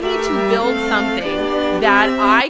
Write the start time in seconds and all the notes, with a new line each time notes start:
0.00 A3 G4 A#4 E5
0.30 G3
0.59 A3 C4 A4 F5
1.20 B3 D4 G4 D5
1.81 C4 E5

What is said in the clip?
need to build something that I